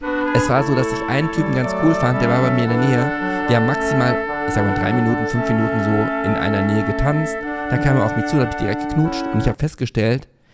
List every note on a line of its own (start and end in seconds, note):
0.01 0.54 B3
0.01 0.52 D4
0.01 0.25 F#4
0.01 0.52 B4
0.25 0.51 G#4
0.52 1.34 A3
0.52 1.59 E4
0.52 9.55 A4
0.52 1.58 C#5
1.34 1.61 G3
1.60 2.11 F#3
1.60 2.11 A3
1.60 2.11 D5
2.11 2.37 G3
2.11 2.64 C#4
2.11 2.63 E5
2.40 2.65 F#3
2.63 2.92 E3
2.63 3.72 D4
2.63 3.70 F#5
2.94 3.20 D3
3.20 3.43 F#3
3.43 3.69 D3
3.70 4.23 A3
3.70 4.25 C#4
3.70 4.25 E5
4.25 4.52 D3
4.25 5.31 D4
4.25 5.31 F#5
4.52 4.77 E3
4.77 5.04 F#3
5.05 5.31 D3
5.31 7.43 A3
5.31 7.40 C#4
5.31 7.41 E5
7.40 8.99 D4
7.40 9.01 D4
7.40 9.53 F#5
9.00 9.54 C#4
9.00 9.53 E4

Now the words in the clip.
Es war so, dass ich einen Typen ganz cool fand, der war bei mir in der Nähe. Wir haben maximal, ich sag mal, drei Minuten, fünf Minuten so in einer Nähe getanzt. Dann kam er auf mich zu, dann habe ich direkt geknutscht und ich habe festgestellt,